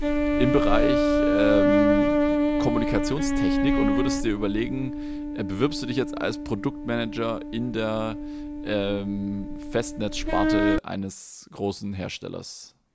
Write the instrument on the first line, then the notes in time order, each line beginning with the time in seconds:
viola
0.00 D4
3.17 C#4
4.20 D4
10.26 D#4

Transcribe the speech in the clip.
im Bereich ähm, Kommunikationstechnik und du würdest dir überlegen, äh, bewirbst du dich jetzt als Produktmanager in der ähm, Festnetzsparte eines großen Herstellers?